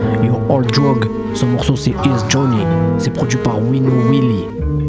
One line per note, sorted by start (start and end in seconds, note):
0.00 0.65 A2
0.65 1.30 A3
1.30 1.93 G#3
1.93 2.57 F#3
2.57 3.21 E3
3.21 3.85 G#3
3.89 4.50 A3